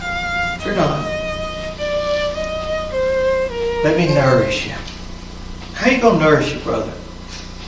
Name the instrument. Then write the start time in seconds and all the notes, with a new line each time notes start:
violin
0.00 F5
0.59 D#5
1.78 D5
2.34 D#5
2.91 C5
3.49 A#4
4.04 C5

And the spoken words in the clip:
Fear not. Let me nourish you. How you to nourish your brother?